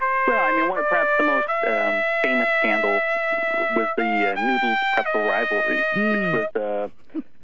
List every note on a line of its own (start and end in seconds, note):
0.00 0.72 C5
0.75 1.47 D5
1.47 3.97 E5
3.97 4.33 F5
4.35 5.05 G5
5.05 6.50 D#5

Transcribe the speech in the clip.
Well, I mean, one, perhaps the most um, famous scandal was the uh, noodles pretzel rivalry, which was uh,